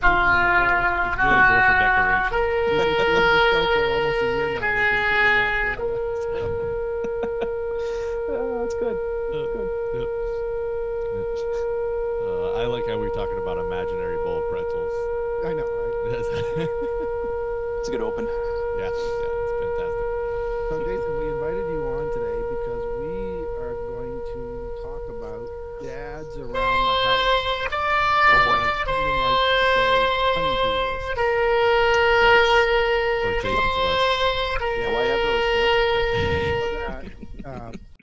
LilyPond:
\new Staff \with { instrumentName = "oboe" } { \time 4/4 \tempo 4 = 52 f'4 fis'4 ais'2 | gis'4 ais'2.~ | ais'1~ | ais'1~ |
ais'1~ | ais'2. c''4 | d''4 c''2 ais'4~ | ais'4 c''4 ais'2 | }